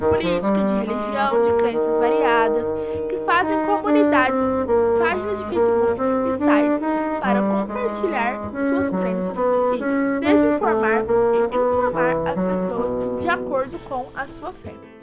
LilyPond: \new Staff \with { instrumentName = "bassoon" } { \time 4/4 \tempo 4 = 141 dis8 f8 g4 gis4 ais4 | dis1 | dis'4 d'4 c'4 ais4 | gis4 ais4 c'4 d'4 |
dis'4 g4 gis2 | cis'4 fis4 b4 cis'4 | d'4 a4 ais4 b4 | e4 fis4 b,2 | }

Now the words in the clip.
política, de religião, de crenças variadas, que fazem comunidades, páginas de Facebook e sites para compartilhar suas crenças e desinformar informar as pessoas de acordo com a sua fé.